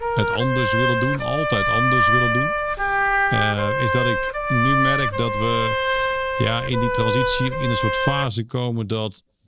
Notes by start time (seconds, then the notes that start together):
0.00 A#4
0.38 C5
1.19 D5
2.77 G4
3.57 C5
4.33 D5
5.12 C5
6.72 B4
7.50 C5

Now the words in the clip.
Het anders willen doen. Altijd anders willen doen. Is dat ik nu merk dat we ja, in die transitie in een soort fase komen dat